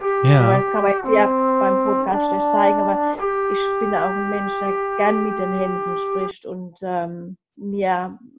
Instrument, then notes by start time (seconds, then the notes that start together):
trombone
0.00 G4
1.03 C4
2.12 D4
3.19 G4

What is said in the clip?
Ja. Das kann man jetzt hier beim Podcast schlecht zeigen, aber ich bin auch ein Mensch, der gern mit den Händen spricht und ähm, mir